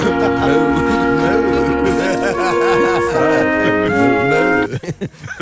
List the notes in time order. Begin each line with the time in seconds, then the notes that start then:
0.00 A#3 C#4 F4 A#4
2.31 F4 A#4 C#5
3.12 C4 D#4 D#5
3.52 G#4
3.87 C#4 F5
4.30 C4 D#4